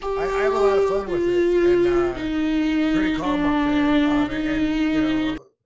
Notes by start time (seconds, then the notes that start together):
0.01 G4
1.07 F4
2.15 D#4
3.23 D4
4.29 D#4